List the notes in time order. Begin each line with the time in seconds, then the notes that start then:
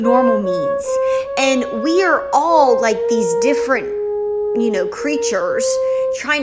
0.02 C5
0.41 C#5
0.84 C5
1.23 C#5
2.48 C5
2.88 A#4
3.71 G#4
4.96 A#4
5.38 C5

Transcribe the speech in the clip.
normal means. And we are all like these different, you know, creatures trying